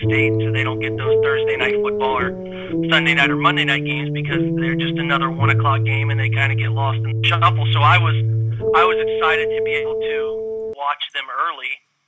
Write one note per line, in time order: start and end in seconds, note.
0.00 1.03 A2
1.03 1.57 A3
1.59 2.13 G#3
2.18 2.69 F#3
2.69 3.19 E3
3.19 4.27 D3
4.31 5.38 E3
5.38 8.59 A2
8.60 10.73 A3